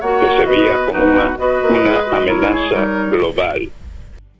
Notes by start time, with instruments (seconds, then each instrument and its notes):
0.00 bassoon A#3, clarinet F#4, oboe C#5, flute F#5
0.44 bassoon B3, oboe B4, flute D#5
0.89 bassoon B2, clarinet D#4, oboe F#4, flute B4
1.38 bassoon B3, clarinet F#4, oboe B4, flute D#5
1.61 bassoon A#3
1.83 bassoon G#3, clarinet G#4
2.06 clarinet F#4
2.26 clarinet E4, oboe A#4, flute C#5
2.51 oboe G#4
2.71 bassoon G3, clarinet D#4, oboe A#4